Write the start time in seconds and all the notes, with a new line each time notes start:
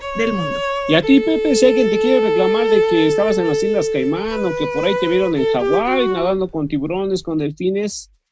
0.00 C#5
1.02 A4
4.29 B4
5.36 A4
5.59 G4
5.86 F#4